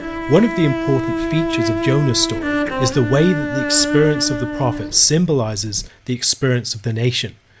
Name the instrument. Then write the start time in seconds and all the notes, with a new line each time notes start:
cello
0.00 E4
2.42 D4
2.70 C4
2.92 D4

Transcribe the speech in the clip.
One of the important features of Jonah's story is the way that the experience of the prophet symbolizes the experience of the nation.